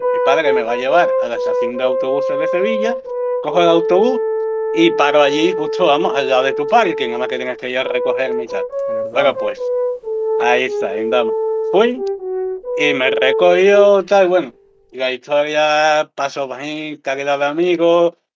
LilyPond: \new Staff \with { instrumentName = "horn" } { \time 4/4 \tempo 4 = 138 b'4 a'8 b'8 c''4 b'4 | c''2. b'4 | a'1~ | a'1~ |
a'2 b'4 a'8 b'8 | cis''4 d''8 c''8 b'4 a'4~ | a'8 gis'8 a'2~ a'8 g'8 | fis'4 b'4 a'4. g'8 | }